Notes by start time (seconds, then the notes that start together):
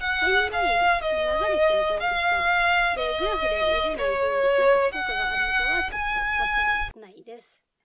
0.00 F#5
0.52 F5
1.01 D#5
1.99 F5
2.96 D#5
3.98 C#5
4.91 F#5
5.92 G#5